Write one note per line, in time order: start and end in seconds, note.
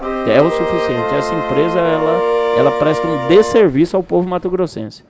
0.00 0.45 C4
0.00 0.92 G4
0.00 1.84 C5
0.00 1.84 D#5
0.47 0.92 A#3
0.92 1.82 A3
0.92 3.65 F4
1.82 3.64 A#3
1.82 3.65 A#4
1.82 3.68 D5